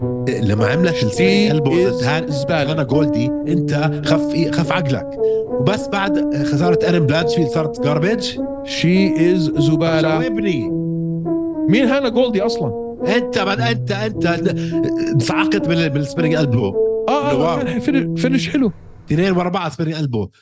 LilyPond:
\new Staff \with { instrumentName = "tuba" } { \time 4/4 \tempo 4 = 104 b,4 b4 ais4 b4 | cis'4 d'4 d4 d'4 | cis'4 a8 b8 cis'8 d'4 a8~ | a8 ais4 b4 cis'4 dis'8~ |
dis'8 e'2 e4 e'8 | dis'8 cis'8 b8 ais4 b4 b,8~ | b,8 e4 e'4 dis'8 cis'4 | b4 a4 b4 e4 | }